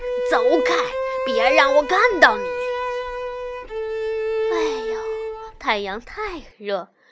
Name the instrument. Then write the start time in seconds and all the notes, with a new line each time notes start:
violin
0.00 B4
0.90 C5
1.81 B4
3.68 A4